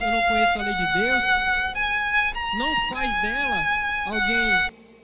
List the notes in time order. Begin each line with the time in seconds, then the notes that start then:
0.00 F5
0.58 F#5
1.74 G#5
2.34 A#5
2.95 G#5
4.11 F#5